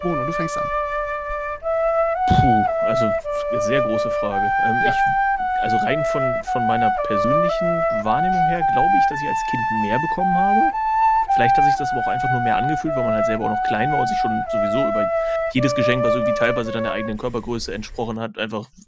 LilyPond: \new Staff \with { instrumentName = "flute" } { \time 4/4 \tempo 4 = 112 d''2. e''4 | fis''4 e''4 d''2 | g''2 fis''4 e''4 | fis''4 d''4 e''4 fis''4 |
g''4 a''2 g''4 | a''4 g''4 fis''2 | e''4 fis''2 e''4~ | e''4 d''2 cis''4 | }